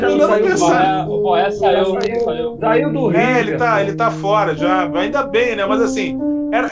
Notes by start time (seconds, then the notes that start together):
0.00 G3
0.50 D#3
1.05 G#3
1.58 G3
2.09 A#3
2.58 D#3
4.57 D4
5.11 C#4
5.67 C4
6.19 D4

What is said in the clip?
já não, não saiu. Pensar. O Borré, saiu, saiu. saiu. Saiu do Rio. É, ele tá, ele tá fora já. Ainda bem, né? Mas assim, era,